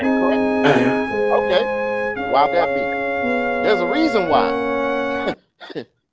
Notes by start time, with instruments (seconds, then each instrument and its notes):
0.00 tuba C4, trombone D#4, horn G#4, trumpet G#5
1.08 tuba G#3, trombone G#4, horn C5
2.15 tuba C#4, horn C#5, trumpet F5
3.22 tuba B3
4.26 tuba A#3, trombone C#4, trumpet F#5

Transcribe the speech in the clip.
Correct? Mm-hmm. Okay. Why would that be? There's a reason why.